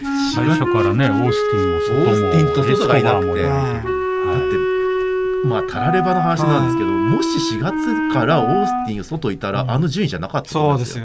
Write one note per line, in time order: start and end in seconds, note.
0.00 0.31 C#4
0.31 0.62 D#4
0.62 0.94 F4
0.94 1.24 C#4
1.24 3.79 G#4
3.83 5.71 F#4
5.71 6.35 B3
6.37 7.65 E4
7.65 8.27 D#4
8.27 8.90 B3